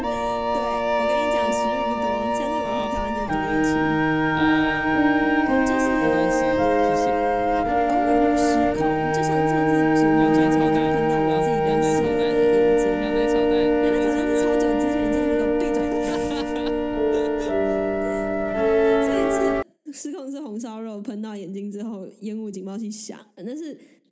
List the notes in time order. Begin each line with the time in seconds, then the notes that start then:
0.00 A#3 F4 D5 A#5
3.27 D#3 D#4 A#4 G5
4.37 D#4
4.94 D4
5.46 C4 C5
6.00 A#3
6.56 G#3 F5
7.63 A#3 D4 A#4
8.75 D#3 D#4 G5
12.03 A#3 D4 F5
16.94 A3
17.46 G3 E5
18.52 A3 C#4 A4
19.12 G4